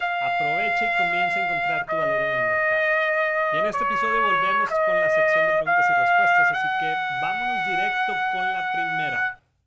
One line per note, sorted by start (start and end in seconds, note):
0.00 1.86 F5
1.87 3.72 D#5
3.72 4.66 C#5
4.70 5.63 D#5
5.65 6.53 F5
6.53 9.34 F#5